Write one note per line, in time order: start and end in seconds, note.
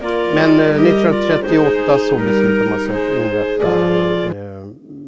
0.00 0.35 A#3
0.00 0.74 F4
0.00 1.45 A#4
0.00 0.73 D5
0.35 0.70 G#3
0.70 1.42 G3
0.70 1.09 G4
0.70 1.09 D#5
1.09 1.44 F4
1.09 1.42 D5
1.42 2.17 G#3
1.42 3.61 D#4
1.42 2.17 G#4
1.42 2.14 C5
2.16 2.89 G3
2.16 2.89 A#4
2.89 3.61 G#3
2.89 4.32 G#4
2.89 3.58 C5
3.58 4.32 F3
3.58 4.32 F4
3.58 4.31 D5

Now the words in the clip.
men eh, 1938 så beslutar man sig att inrätta eh,